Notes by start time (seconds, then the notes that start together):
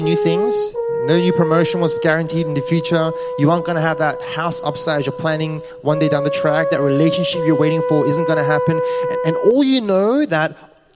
0.00 G#4
0.74 A#4
2.20 B4
5.86 C#5
7.32 B4